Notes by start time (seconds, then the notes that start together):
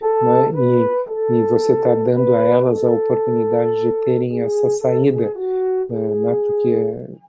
0.01 A4
0.53 B4
1.07 A4
2.13 B4
2.68 A4
4.29 G#4
4.80 A4
5.12 G#4
5.35 F#4
5.89 G#4